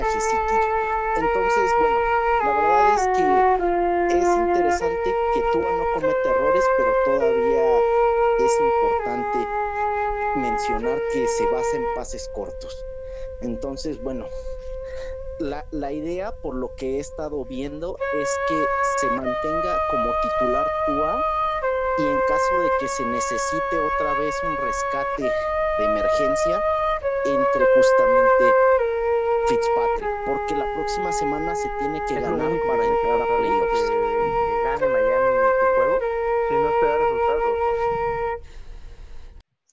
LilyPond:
\new Staff \with { instrumentName = "flute" } { \time 4/4 \tempo 4 = 50 a'4 ais'4 gis'8 fis'8 f'4 | ais'4 c''4 ais'4. gis'8~ | gis'4 ais'4 c''2~ | c''2. cis''4 |
dis''2 c''4 cis''4~ | cis''4 dis''4. cis''8 c''4 | ais'4 gis'2 ais'4~ | ais'4 c''4 ais'2 | }